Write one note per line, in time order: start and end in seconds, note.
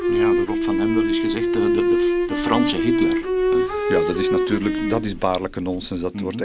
0.00 0.46 F4
0.48 1.38 E4
1.38 2.28 F4
2.28 2.74 D4
2.75 3.21 E4
3.24 3.68 F#4
3.68 4.14 G#4
4.14 4.49 F#4
4.49 4.61 E4
4.61 5.07 D#4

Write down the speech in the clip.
Ja, er wordt van hem wel eens gezegd de, de, de Franse Hitler. Hè? Ja, dat is natuurlijk, dat is baarlijke nonsens. Dat wordt mhm.